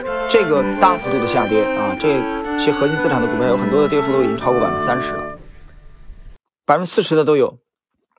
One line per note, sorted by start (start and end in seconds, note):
0.00 0.49 A4
0.00 0.48 C5
0.00 0.53 F5
0.07 0.53 A3
0.49 0.75 G3
0.49 0.98 D4
0.49 0.75 B4
0.55 2.44 G5
0.75 0.99 A3
0.75 0.99 C5
0.99 1.47 B3
0.99 1.23 G4
0.99 1.50 D5
1.23 1.48 F4
1.47 1.95 C4
1.47 1.96 D#4
1.47 1.98 C5
1.97 2.44 C#4
1.97 2.43 E4
1.97 2.93 A4
2.43 3.89 D4
2.43 2.68 D4
2.43 3.40 F#5
2.69 2.93 C#4
2.93 3.18 B3
2.93 3.90 B4
3.18 3.42 A3
3.44 3.90 G3
3.44 4.40 E5
3.90 4.39 A3
3.90 4.38 C#4
3.90 4.15 A4
4.15 4.39 G4
4.38 5.36 D3
4.38 5.35 A3
4.38 5.36 F#4
4.38 5.36 D5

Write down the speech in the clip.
这个大幅度的下跌啊，这。其核心资产的股票有很多的跌幅都已经超过百分之三十了，百分之四十的都有。